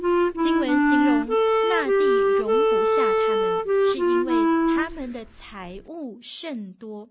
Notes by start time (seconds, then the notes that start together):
0.00 F4
0.34 E4
0.64 D4
1.27 A4
1.85 G4
2.44 A4
3.65 G4
3.96 F4
4.25 E4